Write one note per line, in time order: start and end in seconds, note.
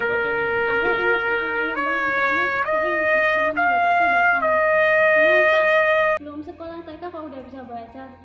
0.00 1.75 A#4
1.75 2.64 C#5
2.64 3.53 D#5
3.55 4.41 F5
4.41 6.17 D#5